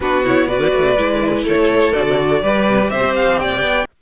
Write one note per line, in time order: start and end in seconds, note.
0.00 0.71 B3
0.00 0.24 D4
0.00 0.48 F#4
0.00 0.24 B4
0.24 0.48 E4
0.24 0.47 C#5
0.47 0.96 F#4
0.47 1.44 B4
0.47 1.44 D5
0.73 0.97 A3
0.97 1.44 G#3
0.97 1.94 E4
1.44 1.92 A3
1.44 2.41 A4
1.44 1.93 C#5
1.93 2.42 D3
1.93 2.42 F#4
1.93 2.89 D5
2.42 2.89 G3
2.42 3.85 G4
2.42 2.90 B4
2.89 3.61 C4
2.89 3.39 C5
2.89 3.14 E5
3.15 3.39 F5
3.39 3.85 D5
3.39 3.85 G5
3.61 3.85 B3